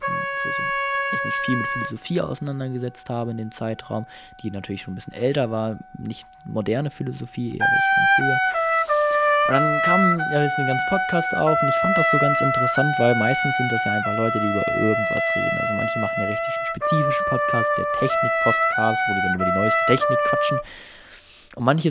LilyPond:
\new Staff \with { instrumentName = "trumpet" } { \time 4/4 \tempo 4 = 93 cis''2. fis''4~ | fis''1~ | fis''2.~ fis''8. g''16~ | g''8. fis''8 e''8 d''4 e''4 fis''16~ |
fis''4.~ fis''16 e''2 fis''16~ | fis''4.~ fis''16 e''2~ e''16~ | e''2 d''2 | e''4 fis''4 e''4 d''4 | }